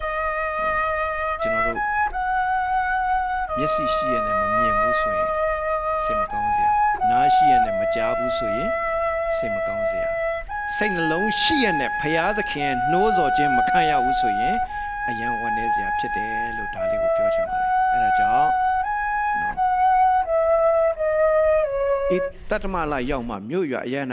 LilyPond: \new Staff \with { instrumentName = "flute" } { \time 4/4 \tempo 4 = 86 dis''2 e''8 gis''8 fis''4~ | fis''4 dis''2.~ | dis''4 gis''4 fis''4 e''4~ | e''2. gis''4~ |
gis''2 fis''2~ | fis''4 gis''2. | e''4 fis''2 gis''4 | fis''4 e''4 dis''4 cis''4 | }